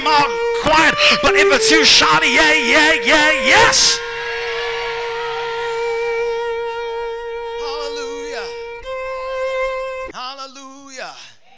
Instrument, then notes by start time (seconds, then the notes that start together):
violin
0.00 A#4
0.64 D5
1.25 G4
1.57 A4
1.91 A#4
3.15 C5
3.77 A#4
8.83 C5